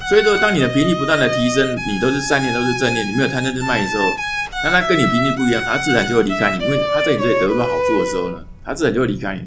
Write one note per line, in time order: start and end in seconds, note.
0.00 0.57 F#5
0.57 1.76 D#5
1.76 3.56 G#5
3.60 4.17 A5
4.17 4.47 G#5
4.52 4.80 F#5
4.80 5.36 E5
5.36 6.26 F#5
6.29 6.59 E5
6.59 7.18 D5
7.18 7.48 C#5
7.48 8.38 B4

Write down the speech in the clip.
所以说，当你的频率不断的提升，你都是善念，都是正念，你没有贪嗔痴慢疑的时候，当它跟你频率不一样，它自然就会离开你。因为它在你这里得不到好处的时候呢，它自然就会离开你。